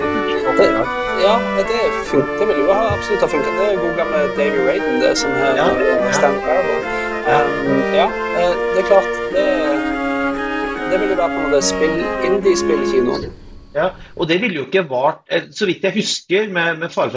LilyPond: <<
  \new Staff \with { instrumentName = "trumpet" } { \time 4/4 \tempo 4 = 145 d''4 e''4 fis''4 e''4~ | e''4 d''2. | c''4 d''4. dis''8 f''8 g''8~ | g''8 f''4 dis''4 d''4 dis''8~ |
dis''8 f''8. dis''16 d''4 dis''4 c''8~ | c''8 d''2 dis''4 f''8~ | f''4 gis''4 fis''4 f''4 | dis''2 cis''2 | }
  \new Staff \with { instrumentName = "viola" } { \time 4/4 a'2 d''2 | cis''4 a'2 ais'4 | c''4 ais'2.~ | ais'4 gis'8 g'8 a'8 b'4 c''8~ |
c''4. ais'2 c''8~ | c''8 ais'2~ ais'8 gis'4~ | gis'1 | ais'4 gis'8 fis'8 f'2 | }
  \new Staff \with { instrumentName = "cello" } { \time 4/4 fis'4 e'4 b'2 | a'8 g'8 f'2.~ | f'2~ f'8 dis'4.~ | dis'8 d'4 dis'8 f'8 g'4.~ |
g'8 f'2 g'4 f'8~ | f'2~ f'8 dis'4. | cis'4 dis'8. cis'16 dis'4 cis'4~ | cis'4 c'4 gis2 | }
  \new Staff \with { instrumentName = "bassoon" } { \time 4/4 d'4 cis'4 b8 a8 g4 | a4 d4 d'8 c'8 ais4 | a4 ais8 gis8 fis8 g8 f8 dis8~ | dis8 ais4 c'4 g4 c'8 |
ais8 a4 ais8 gis8 g4 a8~ | a8 ais2 c'4 cis'8~ | cis'2 c'4 cis'4 | fis4 gis4 cis2 | }
>>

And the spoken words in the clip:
og ulike oppdrag. Ja, det, fun- det vil jo ha absolutt ha funka. Det er god gamle Davy Raiden, det som har Ja, ja. Stanley Parable. Um, ja, ja. det er klart, det Det vil jo være på en måte spill, indie-spillkinoen. Ja, og det ville jo ikke vart eh, Så vidt jeg husker, med, med fare for